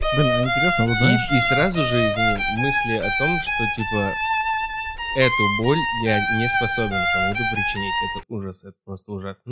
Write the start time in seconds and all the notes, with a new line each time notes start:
0.02 D#5
0.45 F5
0.87 F#5
1.27 F5
1.74 D#5
2.16 F5
2.37 G5
2.56 G#5
3.02 G5
3.45 G#5
3.78 A5
4.97 A#5
5.20 C6
5.63 A#5
6.05 G5
6.90 F5
7.34 G5
7.55 G#5
7.75 A#5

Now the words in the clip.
Блин, а интересно, вот И, знаешь... и сразу же, извини, мысли о том, что, типа, эту боль я не способен кому-то причинить. Это ужас, это просто ужасно.